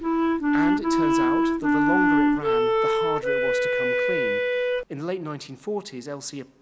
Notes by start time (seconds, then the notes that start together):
0.00 E4
0.39 D4
0.80 E4
1.59 D4
2.40 A4
3.22 B4